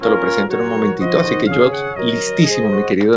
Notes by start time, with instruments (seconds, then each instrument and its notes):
0.00 tuba A#3, trombone C#4, horn F4, trumpet A#4
0.47 tuba F#3, trombone F#4, horn A#4, trumpet C#5
0.98 tuba F3, horn C5, trumpet D#5
1.23 tuba D#3
1.46 tuba C#3, trombone G#4, horn C#5, trumpet F5
1.72 trumpet F#5
1.95 tuba F#3, trombone A#4, trumpet D#5
2.43 tuba G#3, trombone G#4, horn C5
2.71 trombone F#4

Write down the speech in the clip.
te lo presento en un momentito, así que yo listísimo, mi querido